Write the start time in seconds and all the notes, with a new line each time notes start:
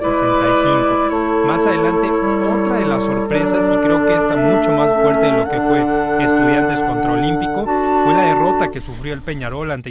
0.00 G#3 E4 B4 D5
1.09 A3 A4 C#5
2.20 G3
3.28 F#3 D4 D5
3.81 D3
4.35 A3 E5
4.92 C#4
5.44 D3 D4 F#5
7.64 D4 F#4 A5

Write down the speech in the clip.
65. Más adelante, otra de las sorpresas, y creo que esta mucho más fuerte de lo que fue Estudiantes contra Olímpico, fue la derrota que sufrió el Peñarol ante